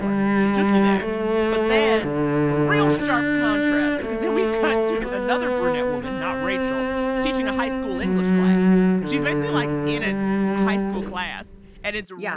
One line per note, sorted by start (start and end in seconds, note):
0.00 1.00 G3
1.00 2.00 A3
2.03 2.99 D3
2.99 3.99 D4
4.01 5.01 A3
5.03 6.02 B3
6.02 8.02 C4
8.02 9.01 F#3
9.01 10.01 D3
10.01 11.01 G3